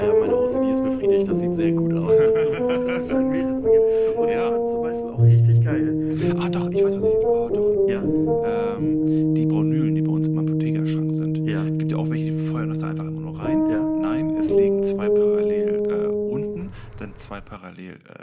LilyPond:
\new Staff \with { instrumentName = "tuba" } { \time 4/4 \tempo 4 = 116 a8 b8 c'4 g8 f8 e4 | a4 b4 c'4 a4 | ais2 ais,4 dis4 | f4 g8 a8 ais8 gis8 g8 dis8 |
ais4 dis2.~ | dis1~ | dis2 dis'2 | g4 gis2. | }